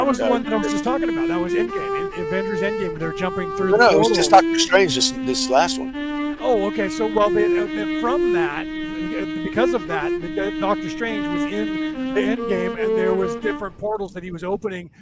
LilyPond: \new Staff \with { instrumentName = "viola" } { \time 4/4 \tempo 4 = 141 b8 c'8 d'4 e'4. f'8 | g'4 a'2 g'4~ | g'4. f'8 e'4 c'4~ | c'2 d'4 dis'4~ |
dis'4 f'4 dis'4 f'4 | dis'2~ dis'8 f'8 dis'16 g'16 f'8 | dis'2 d'4 dis'4 | c'4 ais4 a4 ais8 d'8 | }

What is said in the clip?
That was the uh, one that I was just talking about. That was Endgame, in Avengers Endgame, where they were jumping through. No, the no, it was just Doctor Strange. This this last one. Oh, okay. So, well, they, uh, they, from that, uh, because of that, the, the Doctor Strange was in the Endgame, and there was different portals that he was opening.